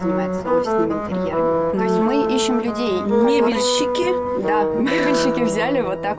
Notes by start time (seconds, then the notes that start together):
0.00 F#3
0.44 B3
0.64 A3
0.88 G#3
1.09 F#3
1.30 E3
1.76 A3
2.65 G#3
3.08 A#3
3.52 B3
4.41 D#3
4.84 E3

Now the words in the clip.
занимается офисными интерьерами. То есть мы ищем людей, которые... Мебельщики. Да, мебельщики взяли, вот так